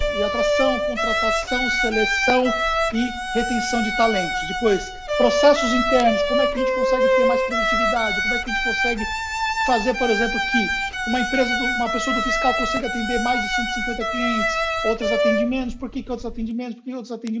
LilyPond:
\new Staff \with { instrumentName = "violin" } { \time 4/4 \tempo 4 = 124 d''2 e''4 fis''4 | g''4 e''4 fis''2~ | fis''2~ fis''8 d''4 e''8~ | e''8 d''4 c''2 e''8~ |
e''8 fis''4 g''4 a''4.~ | a''8 g''2 fis''4.~ | fis''8 e''2 fis''4.~ | fis''4 e''2 d''4 | }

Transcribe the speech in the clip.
de atração, contratação, seleção e retenção de talentos. Depois, processos internos, como é que a gente consegue ter mais produtividade, como é que a gente consegue fazer, por exemplo, que uma empresa, do, uma pessoa do fiscal consiga atender mais de 150 clientes, outras atendem menos, por que, que outras atendem menos, por que outras atendem